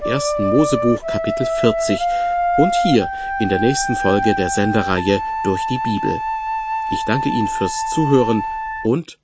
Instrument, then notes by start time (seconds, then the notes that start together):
flute
0.00 D5
1.01 E5
1.98 F5
2.97 G5
4.94 A5